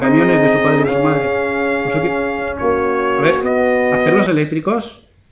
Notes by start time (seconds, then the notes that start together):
0.00 C4 D#4 G#4 D#5
0.84 C#4 F5
2.57 A#3 F#4 C#5
3.42 B3 D#5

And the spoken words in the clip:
camión es de su padre y de su madre. a ver, hacerlos eléctricos